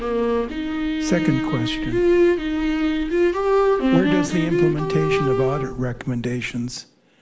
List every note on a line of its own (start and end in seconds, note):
0.00 0.48 A#3
0.50 1.92 D#4
1.92 2.37 F4
2.37 3.09 D#4
3.10 3.33 F4
3.33 3.79 G4
3.79 4.03 C4
4.03 4.27 D4
4.30 4.50 D#4
4.50 4.74 F4
4.78 5.73 G4